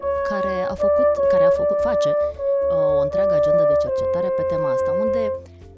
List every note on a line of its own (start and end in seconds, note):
0.00 0.77 C#5
0.78 1.16 D5
1.16 1.55 C#5
1.55 2.33 D5
2.36 3.10 C#5
3.10 3.86 D5
3.86 5.42 C5